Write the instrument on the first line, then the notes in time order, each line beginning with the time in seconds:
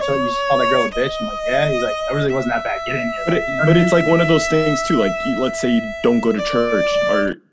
violin
0.00 C#5
0.91 D#5
2.29 E5
6.38 D5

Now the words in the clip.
told you called that girl a bitch?" I'm like, "Yeah." He's like, "That really wasn't that bad. Get in here." But Like, it, you know but I it's mean? like one of those things too. Like, you, let's say you don't go to church or,